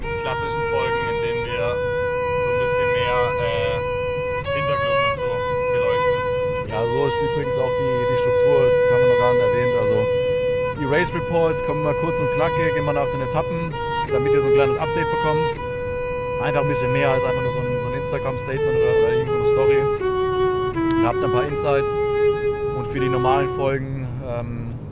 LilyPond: \new Staff \with { instrumentName = "violin" } { \time 4/4 \tempo 4 = 81 ais'2 b'2~ | b'2 cis''4 b'4~ | b'4 ais'4 b'2~ | b'2~ b'8 ais'8 b'4~ |
b'2~ b'8 ais'8 gis'4 | ais'4 b'2.~ | b'4 a'4 gis'4 fis'4 | e'8 fis'8 gis'2 fis'4 | }